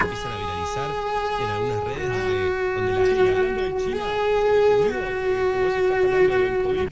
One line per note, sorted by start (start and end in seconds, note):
0.00 1.97 G#4
1.97 3.93 F#4
3.93 4.89 G#4
4.89 6.86 F#4